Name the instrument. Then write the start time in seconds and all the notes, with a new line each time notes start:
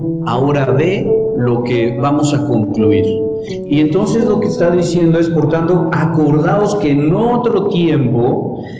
tuba
0.00 E3
0.31 F#3
0.64 G3
1.05 A3
1.38 B3
1.72 C#4
2.07 D4
2.77 A3
3.47 F#3
4.18 B3
4.85 E3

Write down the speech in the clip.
ahora ve lo que vamos a concluir. Y entonces lo que está diciendo es, por tanto, acordaos que en otro tiempo,